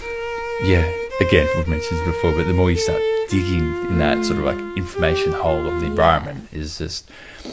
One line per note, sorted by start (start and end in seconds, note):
0.00 1.09 A#4
1.10 1.64 C5
1.65 2.73 A#4
2.73 3.28 A4
3.29 4.92 F4
4.92 5.45 G4
5.45 6.00 F4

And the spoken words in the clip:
yeah, again, we've mentioned this before, but the more you start digging in that sort of like mm. information hole of the environment is just